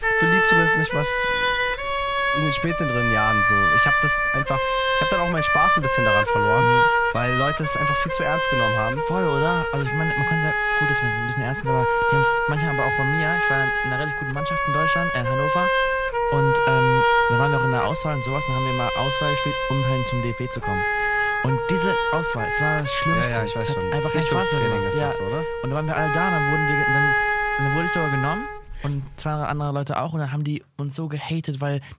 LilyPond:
\new Staff \with { instrumentName = "oboe" } { \time 4/4 \tempo 4 = 67 a'4 b'4 cis''4 d''4~ | d''4 c''4 d''8 c''8 ais'4 | dis''8 cis''8 c''4 ais'4 gis'4~ | gis'4 ais'4 gis'2 |
cis''4 c''4 ais'2 | c''2. gis'4 | ais'4 gis'8 cis''8 ais'2~ | ais'4 gis'2. | }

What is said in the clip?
beliebt, zumindest nicht was in den späteren Jahren so. Ich habe das einfach, ich habe dann auch meinen Spaß ein bisschen daran verloren, Mhm. weil Leute es einfach viel zu ernst genommen haben. Voll, oder? Also ich meine, man konnte sagen, gut, dass man es ein bisschen ernst nimmt, aber die haben es manchmal aber auch bei mir, ich war in einer relativ guten Mannschaft in Deutschland, äh, in Hannover, Und ähm, dann waren wir auch in der Auswahl und sowas, und dann haben wir mal Auswahl gespielt, um halt zum DFB zu kommen. Und diese Auswahl, es war das Schlimmste. Ja, ja, ich weiß es hat schon. einfach keinen Spaß mehr gemacht. ist ja. das ne? Und dann waren wir alle da, und dann wurden wir, dann, dann wurde ich sogar genommen und zwei andere Leute auch und dann haben die uns so gehatet, weil